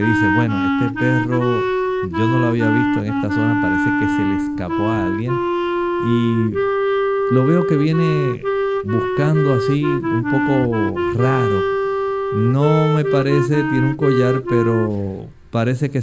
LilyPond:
\new Staff \with { instrumentName = "clarinet" } { \time 4/4 \tempo 4 = 129 dis'4 cis'4 dis'8. e'16 fis'4~ | fis'8 e'4 d'4 cis'8 d'4~ | d'2 e'4~ e'16 f'8.~ | f'2 g'2~ |
g'4 fis'4 g'4 fis'4 | g'4 f'8 e'8 d'4 e'8 f'8 | g'2. a'4 | g'8 f'8 dis'4 g'4 f'4 | }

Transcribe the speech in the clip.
dice, bueno, este perro yo no lo había visto en esta zona, parece que se le escapó a alguien y lo veo que viene buscando así un poco raro. No me parece, tiene un collar, pero parece que